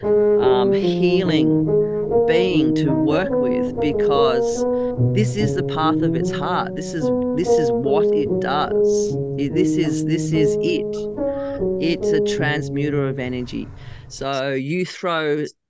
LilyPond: \new Staff \with { instrumentName = "tuba" } { \time 4/4 \tempo 4 = 145 gis4 g4 f4 dis4 | gis4 ais4 dis4 dis'8 cis'8 | b4 ais8 gis8 ais4 b4 | b,4 cis4 dis8 e8 fis4~ |
fis4 b4 ais4 gis4 | fis4 gis4 cis4 dis4~ | dis4 gis2 cis'4 | fis4 gis4 cis2 | }